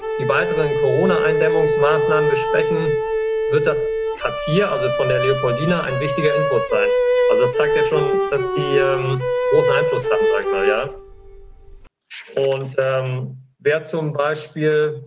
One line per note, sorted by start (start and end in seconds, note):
0.00 4.17 A4
4.20 5.86 D5
5.88 6.69 C#5
6.69 7.52 B4
7.53 7.92 A4
7.92 8.33 G4
8.36 9.20 F#4
9.20 10.02 B4
10.02 10.43 A4
10.43 10.84 G4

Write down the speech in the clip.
die weiteren Corona-Eindämmungsmaßnahmen besprechen, wird das Papier, also von der Leopoldina, ein wichtiger Input sein. Also das zeigt ja schon, dass die ähm, großen Einfluss haben, sag ich mal, ja. Und ähm, wer zum Beispiel,